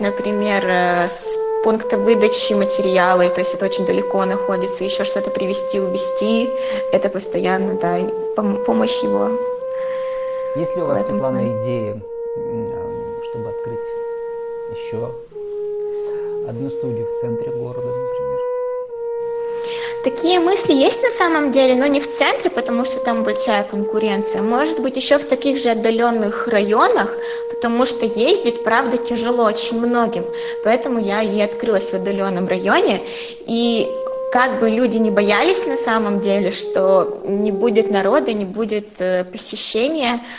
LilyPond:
\new Staff \with { instrumentName = "horn" } { \time 4/4 \tempo 4 = 50 b'4 a'8 b'8 c''4 b'4 | c''2 a'4 b'4 | c''2 ais'2~ | ais'8. gis'4 ais'4 b'4 ais'16~ |
ais'2~ ais'8. c''4 a'16~ | a'8. ais'2.~ ais'16~ | ais'1 | c''4 ais'4. gis'8 g'4 | }